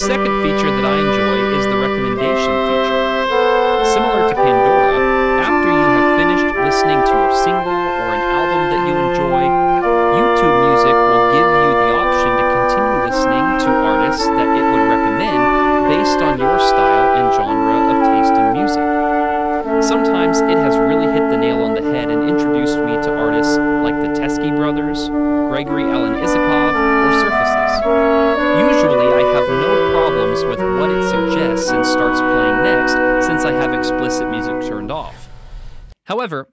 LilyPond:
<<
  \new Staff \with { instrumentName = "flute" } { \time 4/4 \tempo 4 = 55 d''2 e''4 fis''4 | g''8 a''4. g''4 a''4~ | a''8 g''8 f''2 g''4~ | g''4 a''2 g''4 |
a''8 g''8 fis''4 e''2 | fis''1~ | fis''4 e''4 d''4 cis''4~ | cis''8 b'2.~ b'8 | }
  \new Staff \with { instrumentName = "oboe" } { \time 4/4 b'2 c''2 | d''2~ d''8 c''4.~ | c''4 d''2. | c''8 ais'8 a'4 d''8 c''8 b'4 |
a'1~ | a'1 | d''4. cis''4 b'4. | ais'4 fis'2. | }
  \new Staff \with { instrumentName = "clarinet" } { \time 4/4 g'2. a'4 | g'4 f'4 g'4 f'4~ | f'1 | dis'4 e'4 fis'4 g'4 |
e'4 d'4 cis'2 | d'2.~ d'8 e'8 | d'8 cis'8 b8 cis'8 d'8 fis'8 g'4 | fis'8 e'8 dis'2. | }
  \new Staff \with { instrumentName = "bassoon" } { \time 4/4 g2 c'4 b8 a8 | b8 c'8 d'4 e'4 f'4 | f4 ais2 b4 | c'4 cis'4 d'4 e'4 |
cis'4 d'4 a2 | d2. d'8 cis'8 | b8 a8 gis8 ais8 b4 e4 | fis4 b,2. | }
>>